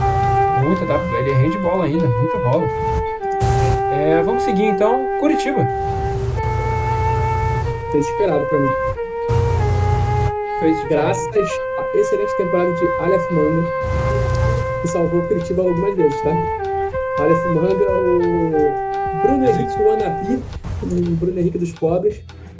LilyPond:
\new Staff \with { instrumentName = "flute" } { \time 4/4 \tempo 4 = 94 g'4 c''2 b'4 | a'4 g'2.~ | g'2 a'2 | ais'4 c''4 ais'4 gis'4~ |
gis'4 ais'8. dis''16 c''2~ | c''1~ | c''8 b'8 a'4 g'8 c''4 b'8~ | b'8 a'8 g'2. | }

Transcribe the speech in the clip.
Muita, dá, ele rende bola ainda, muita bola. É, vamos seguir então. Curitiba. Desesperado para mim. Fez Graças à excelente temporada de Aleph Manga, que salvou o Curitiba algumas vezes, tá? Aleph Manga, o Bruno Henrique Wanapi, o Bruno Henrique dos pobres,